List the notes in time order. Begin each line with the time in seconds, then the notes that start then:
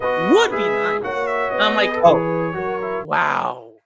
0.00 B3 F#4 B4 D#5
0.51 G#3 G#4 E5
1.02 A#3 F#4 C#5 F#5
1.26 E5
1.50 B3 D#5
1.76 G#4 B4
1.91 A4
2.03 E3 G#4 C#5
2.53 F#3 F#4 A#4
2.81 E4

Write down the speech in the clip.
would be nice. And I'm like, oh, wow.